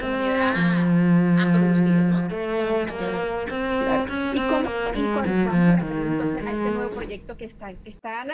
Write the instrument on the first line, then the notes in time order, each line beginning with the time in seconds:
cello
0.00 C4
0.55 F3
2.29 A3
2.89 A#3
3.50 C4
4.08 C#4
4.36 C4
4.64 A#3
4.95 G#3
5.26 F#3
5.50 F3
5.81 D#3
6.40 G#3